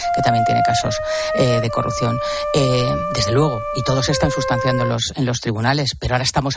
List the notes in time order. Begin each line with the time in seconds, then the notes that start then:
0.00 F5
0.82 D#5
1.67 D5
4.09 C5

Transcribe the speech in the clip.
que también tiene casos eh, de corrupción. Eh, desde luego, y todos están sustanciando en los, en los tribunales, pero ahora estamos